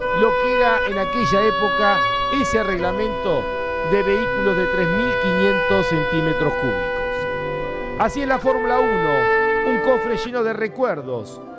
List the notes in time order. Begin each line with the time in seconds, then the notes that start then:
0.00 B4
0.90 C#5
2.78 B4
8.44 A4